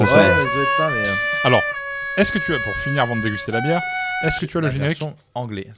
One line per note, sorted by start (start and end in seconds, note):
0.02 0.44 B4
0.44 0.88 C#5
0.88 1.73 D5
1.73 3.48 C#5
3.51 4.39 F#5